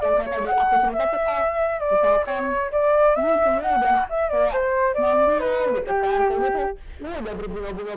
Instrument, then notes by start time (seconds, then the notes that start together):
flute
0.00 D5
0.25 C#5
0.46 F#5
0.92 E5
1.79 D5
2.26 C#5
2.71 D5
3.15 E5
3.61 F#5
4.09 E5
4.29 D5
4.52 C5
4.94 D5
5.39 B4
5.87 G4